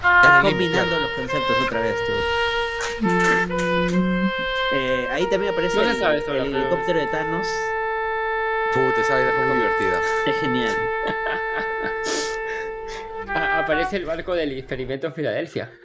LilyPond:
\new Staff \with { instrumentName = "oboe" } { \time 4/4 \tempo 4 = 138 f'4 ais'2 c''4 | ais'2. a'4 | b'4 c''2. | ais'2. a'4~ |
a'1~ | a'1~ | a'1~ | a'2~ a'8 g'4 fis'8 | }